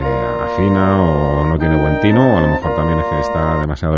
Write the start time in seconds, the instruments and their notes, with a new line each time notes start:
0.00 tuba A#3, trombone F4, horn D5, trumpet A#5
1.56 tuba D#4, trombone D#4, horn A#4, trumpet G5
1.84 tuba D4
2.09 tuba C4, horn C5, trumpet A5
2.61 tuba A#3, trombone F4, horn D5, trumpet A#5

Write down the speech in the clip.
afina o no tiene buen tino, o a lo mejor también es que está demasiado